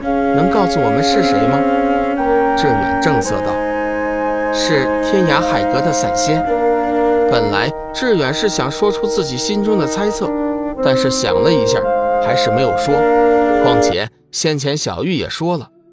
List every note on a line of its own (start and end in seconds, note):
0.00 1.07 C#4
0.00 3.23 C#4
0.00 2.17 G#4
0.00 2.16 F5
1.10 2.17 C4
2.16 3.23 A#3
2.16 3.23 A#4
2.16 3.23 G5
3.23 6.44 G#3
3.23 6.44 D#4
3.23 6.45 C5
3.23 5.38 G#5
5.40 7.53 F5
6.45 7.52 A#3
6.45 7.52 D4
6.45 10.75 A#4
7.52 9.65 D#3
7.52 12.87 D#4
7.52 11.81 G5
9.65 10.18 D#4
10.22 10.75 D4
10.75 11.27 C4
10.75 12.89 C5
11.27 11.81 A#3
11.81 12.87 G#3
11.81 13.93 F5
12.87 13.93 A#3
12.87 13.93 D4
12.87 13.42 A#4
13.46 13.93 G#4